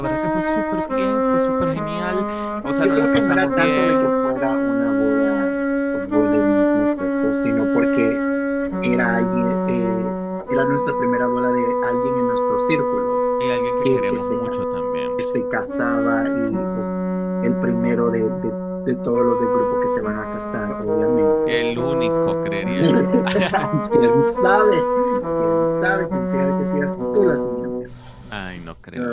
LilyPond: \new Staff \with { instrumentName = "bassoon" } { \time 4/4 \tempo 4 = 69 dis'4 c'4 gis4 cis'4 | c'4 cis'2 d'4 | cis'2 fis2 | b1~ |
b2 cis'4 fis4~ | fis2 b4 gis4 | dis4 e4 fis4 gis8 ais8 | b4 e4 fis4 b,4 | }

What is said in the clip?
verdad que fue súper bien, fue súper genial, o sea, Yo nos la creo que no era pasamos tanto de que fuera una boda, boda del mismo sexo, sino porque era alguien, eh, era nuestra primera boda de alguien en nuestro círculo y alguien que que, que queremos se mucho también, que se casaba y pues el primero de, de, de todos los del grupo que se van a casar, obviamente. El único, creería yo. ¿Quién sabe? ¿Quién sabe? ¿Quién sabe que seas tú la siguiente? Ay, no creo